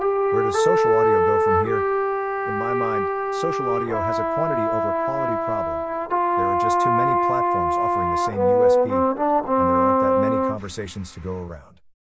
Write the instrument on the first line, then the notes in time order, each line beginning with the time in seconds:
trombone
0.00 G4
0.54 A4
1.65 G4
3.91 E4
6.10 F4
8.33 B3
8.87 C4
9.16 D4
9.46 C4